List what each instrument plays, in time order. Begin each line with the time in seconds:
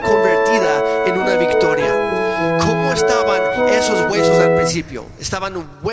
0.00 tuba A3, trombone E4, horn C#5, trumpet A5
0.61 trumpet F#5
1.18 tuba B3, trombone D#4, horn B4
1.50 tuba A3
1.78 tuba G#3, trombone E4, trumpet G#5
2.08 tuba F#3, horn A4
2.37 tuba E3, horn B4
2.65 horn G#4
2.94 tuba A3, horn C#5, trumpet F#5
3.55 tuba B3, trombone D#4, horn B4
3.84 horn A4
4.11 tuba E3, trombone B3, horn G#4, trumpet E5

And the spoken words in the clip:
convertida en una victoria. ¿Cómo estaban esos huesos al principio? Estaban,